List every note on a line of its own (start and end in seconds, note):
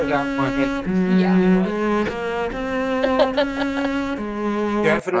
0.00 0.83 C#4
0.85 1.64 F#3
1.64 2.06 G#3
2.09 2.50 A#3
2.52 3.34 C4
3.34 4.17 C#4
4.17 5.00 G#3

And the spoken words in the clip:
for that one. yeah, we would. Definitely.